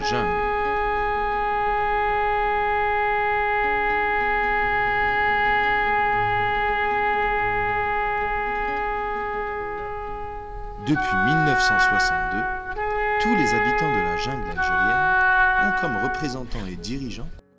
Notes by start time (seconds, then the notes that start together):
0.00 G#4
10.93 F#4
12.75 G#4
14.55 F#4